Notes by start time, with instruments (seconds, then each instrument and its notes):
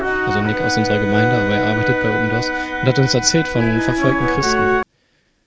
0.00 double bass D#4, viola D#4, trumpet F#4, clarinet F#5
0.45 double bass B3, trumpet B4
3.54 viola E4, double bass E4, clarinet G#5
3.76 double bass D#4
3.96 double bass C#4, trumpet C#5
4.19 double bass B3
4.41 double bass A3, viola F#4, clarinet F#5